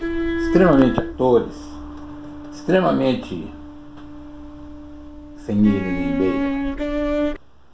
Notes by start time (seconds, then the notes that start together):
0.00 E4
1.12 D4
5.63 C#4
6.78 D4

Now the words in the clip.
extremamente atores, extremamente sem ele nem beira?